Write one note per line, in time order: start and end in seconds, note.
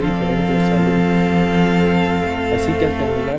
0.00 2.22 F3
0.00 3.33 C4
0.00 3.33 A4
0.00 3.33 F5
2.24 3.33 A3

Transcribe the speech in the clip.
diferente a sus alumnos. Así que al terminar